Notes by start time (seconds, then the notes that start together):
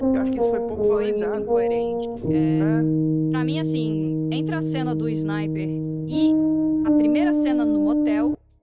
0.00 C4
0.37 A#3
0.76 G#3
1.47 A#3
2.24 D#3
6.11 D#4
6.85 D4